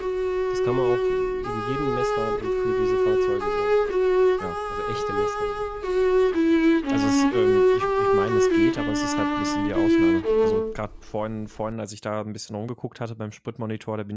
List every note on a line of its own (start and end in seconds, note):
0.00 1.43 F#4
1.43 2.41 G#4
2.43 3.40 F#4
3.40 3.89 G#4
3.90 4.38 F#4
4.38 5.83 G#4
5.83 6.32 F#4
6.34 6.83 E4
6.83 7.31 C#4
7.31 7.79 F#4
7.79 8.27 G4
8.27 8.50 F#4
8.50 8.74 E4
8.75 9.72 D4
9.74 10.23 E4
10.23 10.72 A3